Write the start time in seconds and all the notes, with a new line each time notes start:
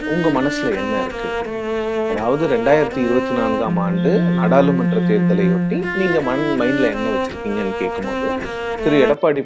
0.00 D#4
0.37 D4
0.75 C4
1.10 A#3
1.45 A3
2.19 A#3
2.91 C4
3.65 F3
5.83 F4
6.22 E4
6.58 D4
6.92 C4
7.31 A#3
8.03 C4
8.44 A#3
8.78 A3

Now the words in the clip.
உங்கள் மனசில் என்ன இருக்குது அதாவது ரெண்டாயிரத்தி இருபத்தி நான்காம் ஆண்டு நாடாளுமன்ற தேர்தலையொட்டி நீங்கள் மண் மைண்டில் என்ன வச்சுருக்கீங்கன்னு கேட்கும்போது திரு. எடப்பாடி